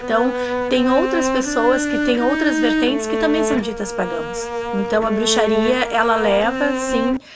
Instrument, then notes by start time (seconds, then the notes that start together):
cello
0.00 B3
0.75 C4
1.44 D4
2.18 D#4
2.87 A3
3.59 A#3
5.03 A3
5.73 A#3
6.42 C4